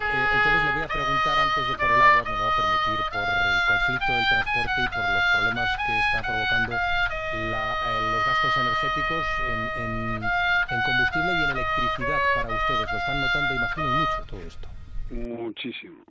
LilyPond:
\new Staff \with { instrumentName = "oboe" } { \time 4/4 \tempo 4 = 135 gis'2 dis''2 | d''4 dis''2 f''4~ | f''4 g''4 gis''8 fis''8 f''4~ | f''8 fis''8 gis''4 fis''4 f''4 |
dis''1~ | dis''2. f''4 | fis''4 f''4 dis''4 cis''4 | dis''4 f''2 dis''4 | }